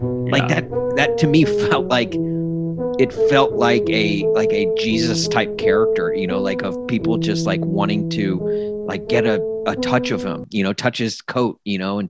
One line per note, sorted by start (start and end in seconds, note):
0.00 0.68 B2
0.71 1.03 B3
1.03 1.38 A#3
1.41 1.76 G#3
1.76 2.10 F#3
2.10 2.77 E3
2.77 3.12 B3
3.16 3.50 A3
3.51 3.83 G#3
3.83 4.18 E3
4.20 4.90 A3
4.90 5.23 E3
5.23 5.58 G#3
5.60 6.28 A3
6.28 6.98 B3
7.00 8.38 E3
8.38 9.07 G#3
9.07 9.76 A3
9.76 10.44 B3